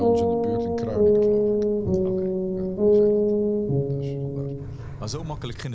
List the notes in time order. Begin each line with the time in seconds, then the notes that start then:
0.00 A#3
0.93 G#3
1.86 F#3
2.77 G#3
3.68 C#3